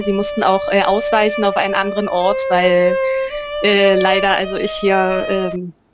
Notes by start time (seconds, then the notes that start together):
0.00 D5
2.20 C5
3.30 D5
4.42 D#5